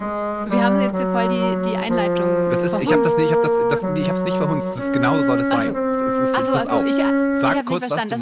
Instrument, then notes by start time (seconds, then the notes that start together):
bassoon
0.00 G#3
0.49 G3
0.92 F#3
1.88 F3
2.86 A#3
3.81 F#3
4.76 C#4
5.72 C4
6.65 C#4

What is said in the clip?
Wir haben jetzt hier voll die, die Einleitung. Das ist, ich habe das nicht, ich habe das, das, ich habe es nicht verhunzt. Das ist genauso soll es sein. Es, es, es, Achso, achso, ich, Sag ich habe nicht verstanden.